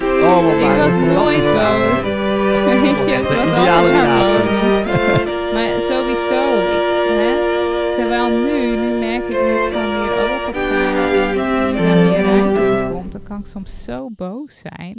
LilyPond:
<<
  \new Staff \with { instrumentName = "violin" } { \time 4/4 \tempo 4 = 148 c''2. d''4 | e''4 d''2. | dis''4 f''4 d''4 dis''4 | f''4 d''2.~ |
d''1~ | d''2. c''4 | d''2 g''4 f''4 | e''4 d''2 e''4 | }
  \new Staff \with { instrumentName = "violin" } { \time 4/4 g'4 a'2~ a'8 b'8 | c''4 b'2. | c''2 ais'2 | c''4 ais'2.~ |
ais'1~ | ais'2. c''4 | ais'2 g'2~ | g'4 a'4 g'2 | }
  \new Staff \with { instrumentName = "viola" } { \time 4/4 e'2 f'2 | g'1~ | g'4 f'2 g'4 | f'1~ |
f'1~ | f'1~ | f'2 d'2 | c'2 b4 g4 | }
  \new Staff \with { instrumentName = "cello" } { \time 4/4 c'4 a8 g8 f8 e8 d4 | c4 g2. | c'8 ais8 a4 ais8 a8 g4 | a4 ais2.~ |
ais1~ | ais2. a4 | ais2 b2 | c'4 f4 g4 c4 | }
>>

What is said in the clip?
Oh, wat ik waren was we fantastisch nooit samen. boos. Weet was je, het de was ideale altijd relatie. harmonisch. maar sowieso, ik, hè, terwijl nu, nu merk ik, nu ik gewoon meer open ga en nu daar meer ruimte voor komt, dan kan ik soms zo boos zijn.